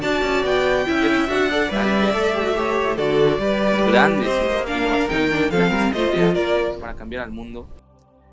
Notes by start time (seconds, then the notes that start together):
0.00 D4 F#4 D5 A5
0.21 C#4
0.43 B3 G5
0.86 C#4 E4 E5
1.27 D4 F#4 F#5
1.50 A4 D5
1.68 G3 B4 E5
2.13 A3 A4
2.34 G4
2.42 F#4
2.54 G4 C#5
2.95 D3 F#4 A4 D5
3.38 G3 G4 B4
4.22 C4 C5 D#5
4.45 A#3
4.66 D4 A#4 F5
5.08 D#3 D#4 G5
5.30 D4
5.50 F3 C4 A4 F5
5.70 G3 A#4
5.92 A3 F4 C5 D#5
6.15 F3 A4
6.34 A#3 A#4 D5